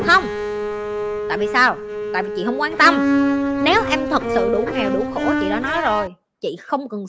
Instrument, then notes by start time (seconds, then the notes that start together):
double bass
0.00 G#3
2.78 C#4
3.74 C4
4.21 A#3
4.69 C4
5.15 D4
5.64 D#4